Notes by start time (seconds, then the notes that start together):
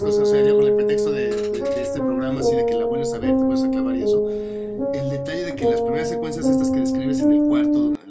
0.00 G#3
1.59 C#4
1.97 C4
2.41 A#3
3.22 C4
4.00 G#3
4.78 C#4
5.61 A#3
6.42 C4
7.19 D4